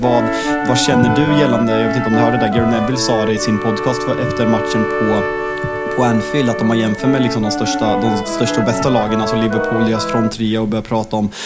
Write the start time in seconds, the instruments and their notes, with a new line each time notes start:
0.00 bassoon C#4, clarinet E4, oboe A4, flute E5
0.42 bassoon D4, clarinet D4, flute F#5
0.62 bassoon C#4
0.83 bassoon B3, oboe B4
1.05 bassoon A3
1.25 bassoon G3, flute E5
1.66 bassoon A3, clarinet C#4, oboe A4
2.09 bassoon D3, clarinet D4, flute F#5
2.31 clarinet C#4
2.48 bassoon G#3, clarinet B3, oboe B4, flute E5
2.71 flute D5
2.90 bassoon A3, clarinet E4, flute C#5
2.96 oboe A4
3.33 bassoon D3, clarinet F#4, flute D5
6.56 bassoon F#3
6.96 bassoon A3, clarinet C#4, flute E5
7.39 bassoon D4, clarinet D4, flute F#5
7.60 bassoon C#4
7.81 bassoon B3, oboe B4
8.04 bassoon A3
8.22 bassoon G#3, clarinet E4, flute E5
8.42 bassoon E3, clarinet D4, oboe G#4
8.61 bassoon F#3, clarinet C#4, oboe A4
8.84 bassoon G#3, clarinet B3, oboe B4, flute D5
9.05 bassoon A3, clarinet A3, oboe E4, flute C#5
9.48 bassoon D#3, oboe F#4, flute B4
9.90 bassoon E3, clarinet G#3, oboe E4